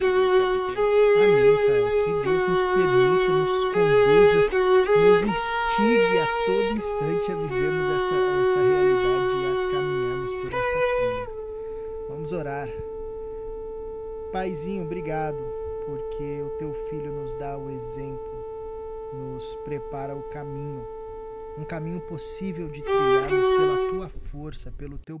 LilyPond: \new Staff \with { instrumentName = "violin" } { \time 4/4 \tempo 4 = 80 fis'4 gis'2 fis'4~ | fis'4 gis'4 fis'8 gis'8 ais'4~ | ais'4 gis'4 fis'2~ | fis'2 b'4 a'4~ |
a'1~ | a'1~ | a'1~ | a'2~ a'8 g'8 fis'4 | }